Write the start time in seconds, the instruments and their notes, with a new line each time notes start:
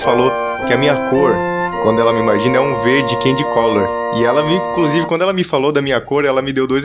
0.00 tuba A#3, trombone F4, horn D5, trumpet G5
0.59 tuba C4, trombone E4, horn C5
1.13 tuba F3, trombone F4, trumpet A5
1.71 tuba A#3, horn C#5, trumpet A#5
3.42 horn D5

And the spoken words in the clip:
falou que a minha cor, quando ela me imagina, é um verde candy color. E ela me, inclusive, quando ela me falou da minha cor, ela me deu dois